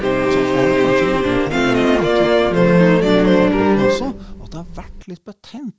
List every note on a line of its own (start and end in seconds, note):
0.00 0.99 C3
0.00 1.23 D#4
0.00 1.50 G4
0.00 1.51 C5
0.99 1.24 C4
1.23 1.50 A#3
1.23 1.48 D4
1.51 2.02 A3
1.51 2.00 C4
1.51 2.76 F4
1.51 1.74 F5
1.74 1.99 D#5
2.00 2.50 A#3
2.00 2.53 D5
2.50 3.00 F3
2.50 3.52 A3
2.50 3.01 C5
2.77 3.01 D#4
3.01 3.51 F#3
3.01 4.01 D4
3.01 3.25 D5
3.25 3.50 C5
3.51 4.01 G3
3.51 4.03 G3
3.51 3.76 A#4
3.76 4.01 C5